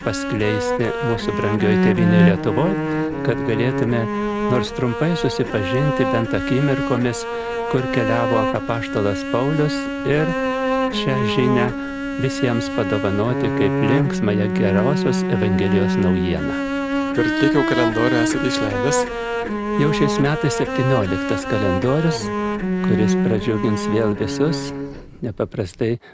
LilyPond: \new Staff \with { instrumentName = "cello" } { \time 4/4 \tempo 4 = 77 cis'8 b8 ais8 gis8 fis8 f8 dis4 | cis4 gis4 ais4 c'4 | cis'4 ais4 c'4 cis'4~ | cis'4 c'4 gis4 cis'4~ |
cis'4 cis4 fis2~ | fis4 cis'4 dis'8 e'8 dis'8 cis'8 | b8 ais8 gis4 ais8 c'8 cis'8 c'8 | ais8 gis8 fis4 gis4 cis4 | }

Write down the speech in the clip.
paskleisti mūsų brangioje tėviniai Lietuvoje, kad galėtume nors trumpai susipažinti bent akimirkomis, kur keliavo apaštalas Paulius ir šią žinę visiems padovanoti kaip linksmąją gerosios Evangelijos naujieną. Per kiek jau kalendorių esate išleidęs? Jau šiais metais 17 kalendorius, o. kuris pradžiugins vėl visus nepaprastai